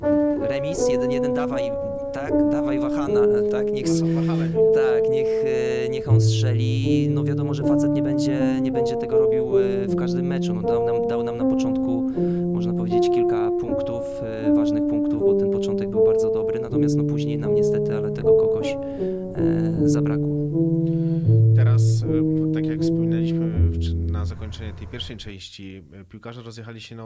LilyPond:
\new Staff \with { instrumentName = "tuba" } { \time 4/4 \tempo 4 = 79 d'8 cis'8 b4 cis'4 d'4 | gis4 e4 a2 | a,4 d4 d'4 c'8 ais8 | a8 g8 f4 ais4 c'4 |
f4 f'4 cis'4 d'4 | g4 a4 d4 gis4 | a8 cis'8 fis8 e8 d4 e4 | a,4 dis4 e4 e,4 | }